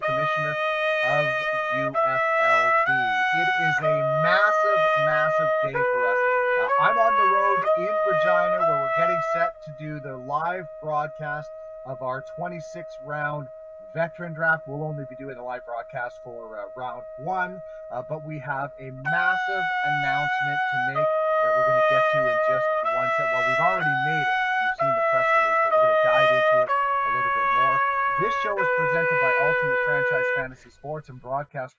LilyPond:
\new Staff \with { instrumentName = "trumpet" } { \time 4/4 \tempo 4 = 63 dis''2 e''4 fis''4 | dis''2 b'4 cis''4 | dis''4 e''4 dis''2~ | dis''1~ |
dis''1 | fis''2 dis''2 | e''4 fis''4 e''4 dis''4 | cis''2 b'2 | }